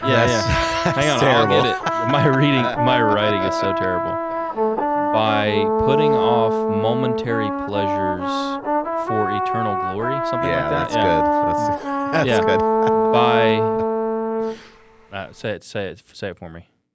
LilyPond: \new Staff \with { instrumentName = "trombone" } { \time 4/4 \tempo 4 = 132 e'2. fis'4 | e'2 d'4 e'4~ | e'2 a8 d'4 cis'8 | a1 |
cis'4 d'4 cis'4 d'8 e'8 | fis'2 e'2 | d'2 cis'4 a4~ | a1 | }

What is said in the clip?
Yeah, that's, yeah. Hang on, terrible. I'll get it. My reading, my writing is so terrible. By putting off momentary pleasures for eternal glory, something yeah, like that. That's yeah, good. That's that's yeah. good. By uh, say it, say it, say it for me.